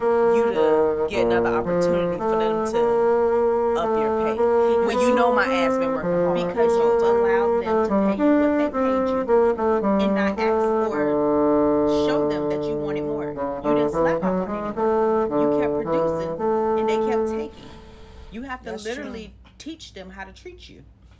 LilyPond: \new Staff \with { instrumentName = "bassoon" } { \time 4/4 \tempo 4 = 110 ais4 dis4 ais,4 f4 | a4 ais2 a4 | ais4 b4 c'4 f4 | ais2 a8 g8 d'4 |
c'4 ais8 a8 g4 a4 | d1~ | d8 cis8 d8 e8 fis8 gis8 a4 | d4 e4 a2 | }